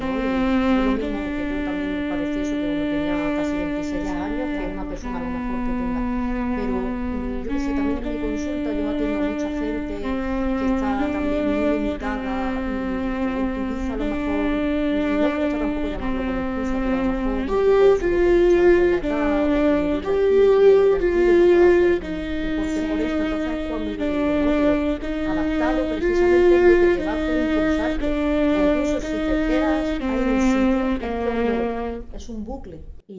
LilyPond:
\new Staff \with { instrumentName = "viola" } { \time 4/4 \tempo 4 = 60 c'4 d'2.~ | d'4 b2~ b8 cis'8 | d'2 c'4 d'4 | c'2 d'2 |
c'4. g'8 f'4 d'4 | g'4 f'4 dis'2 | d'4 dis'4 f'4 dis'4 | d'4 dis'4 c'4 ais4 | }